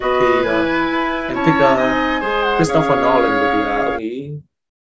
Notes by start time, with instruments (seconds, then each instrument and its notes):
0.00 bassoon B3, clarinet F#4, oboe B4, flute D#5
0.42 bassoon E3, clarinet E4, flute G#5
0.90 bassoon E4
1.33 bassoon C#4, oboe C#5, flute A5
1.76 bassoon C4, clarinet D#4, oboe D#5, flute G#5
2.20 bassoon G#3, clarinet G#4, oboe C5
2.42 flute F#5
2.66 bassoon C#4, oboe C#5, flute F5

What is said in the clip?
Thì uh, em thích uh, Christopher Nolan bởi vì là ông ấy